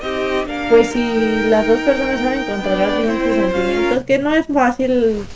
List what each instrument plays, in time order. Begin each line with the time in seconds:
0.00 cello C4, viola D#4, violin G4 D#5
0.45 cello A#3, viola D4, violin A#4 F5
0.90 viola D#4, cello D#4, violin G5
2.58 cello B3, viola D4, violin D5
3.06 cello C4, viola E4, violin C5
3.51 cello C#4, viola F4, violin F5
3.76 violin A#4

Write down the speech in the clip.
Pues si las dos personas saben controlar bien sus sentimientos, que no es fácil,